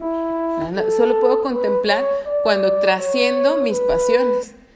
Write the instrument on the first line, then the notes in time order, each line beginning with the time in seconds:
horn
0.00 E4
0.74 A4
1.49 B4
1.85 C#5
2.24 D5
2.97 C#5
3.69 B4